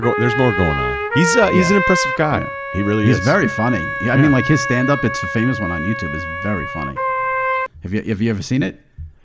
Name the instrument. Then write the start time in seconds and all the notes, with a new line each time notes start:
trumpet
0.02 G#4
1.10 A#4
1.44 C5
2.20 C#5
6.96 C5